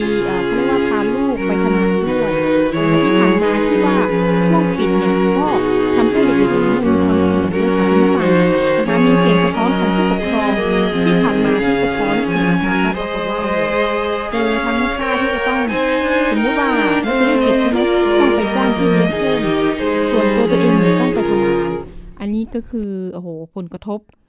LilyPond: <<
  \new Staff \with { instrumentName = "violin" } { \time 4/4 \tempo 4 = 88 gis'2 ais'4 b'4 | cis''4 b'2 ais'4 | gis'2 fis'4 ais'4 | c''4 cis''4 dis''2~ |
dis''4 f''4 gis''4 dis''4~ | dis''4 f''4 g''4 gis''4 | g''4 f''8 dis''8 d''4 dis''4~ | dis''4 c''4 cis''4 ais'4 | }
  \new Staff \with { instrumentName = "violin" } { \time 4/4 f'2 fis'2 | gis'2. fis'4~ | fis'4 f'4 cis'4 fis'4~ | fis'4 gis'4 ais'4 gis'4~ |
gis'2~ gis'8 ais'8 c''4~ | c''4 cis''2 c''4 | ais'4 c''4 ais'2 | gis'8 g'8 gis'2. | }
  \new Staff \with { instrumentName = "viola" } { \time 4/4 cis'2. dis'4 | e'4 dis'4 cis'2 | dis'4 cis'8 b8 ais4 cis'4 | dis'4 cis'2 c'8 ais8 |
c'4 cis'2 gis'4~ | gis'2 ais'4 dis'4~ | dis'8 d'8 c'4 f'4 ais4 | dis'2 cis'8 dis'8 f'4 | }
  \new Staff \with { instrumentName = "cello" } { \time 4/4 cis2 fis4 dis4 | e8 fis8 gis8 fis8 f4 fis4 | b,4 cis4 fis,4 fis4 | f8 dis8 f4 fis4 gis8 fis8 |
f8 dis8 cis8 dis8 f8 fis8 gis4~ | gis4 cis'4 c'8 ais8 c'8 d'8 | dis'4 a4 ais8 gis8 g8 f8 | dis4 gis8 g8 f4 cis4 | }
>>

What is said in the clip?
เเขาเรียกว่าพาลูกไปทำงานด้วยนะคะ ที่ผ่านมาที่ว่าช่วงปิดเนี่ยก็ทำให้เด็กๆเหล่านี้มีความเสี่ยงด้วยค่ะคุณผู้ฟังนะคะ มีเสียงสะท้อนของผู้ปกครองที่ผ่านมาที่สะท้อนเสียงออกมาก็ปรากฏว่าโอ้โหเจอทั้งค่าที่จะต้องสมมุติว่าเนอร์เซอรี่ปิดใช่ไหมต้องไปจ้างพี่เลี้ยงเพิ่มส่วนตัวตัวเองเนี่ยต้องไปทำงานอันนี้ก็คือโอ้โหผลกระทบ